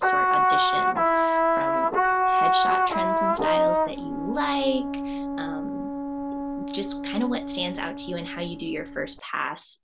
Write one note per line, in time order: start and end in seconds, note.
0.02 0.96 F#4
0.96 1.93 E4
1.94 2.91 F#4
2.91 3.39 E4
3.40 3.89 D#4
3.89 9.19 C#4